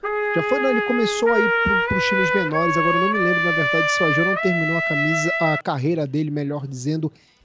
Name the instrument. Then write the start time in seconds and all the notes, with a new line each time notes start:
trumpet
0.03 G#4
1.25 A#4
1.87 B4
2.52 C#5
3.12 D5
4.36 E5